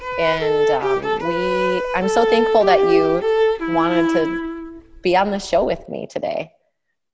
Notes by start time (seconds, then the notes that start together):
0.00 B4
0.40 A4
0.82 G4
1.02 A4
1.20 B4
2.00 A4
2.61 G4
3.21 A4
3.59 E4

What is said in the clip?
and um, we. I'm so thankful that you wanted to be on the show with me today.